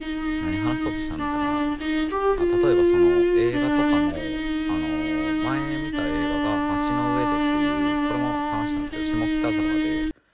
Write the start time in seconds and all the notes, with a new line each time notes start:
0.00 D#4
1.18 D4
1.80 D#4
2.10 G4
2.37 F4
3.52 D4
4.16 D#4
5.92 D4
8.92 D#4